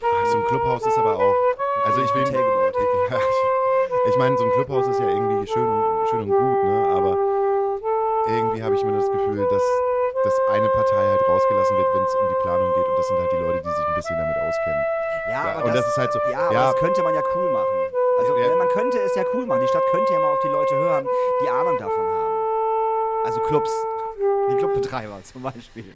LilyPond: \new Staff \with { instrumentName = "saxophone" } { \time 4/4 \tempo 4 = 77 ais'4 a'8 b'8 cis''4 c''8 b'8 | c''4 b'4 g'4 a'4 | g'2 a'4 g'4 | b'4 c''2.~ |
c''4. d''8 e''2 | d''4 c''2 b'4~ | b'4 c''2 b'4 | a'2. g'4 | }